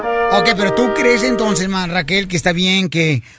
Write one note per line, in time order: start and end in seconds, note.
0.00 0.54 A#3
0.00 0.27 A#4
0.00 0.54 D5
0.00 0.55 F5
0.28 0.55 G#4
0.55 1.63 D#3
0.55 1.63 G4
0.55 1.65 A#4
0.55 1.62 D#5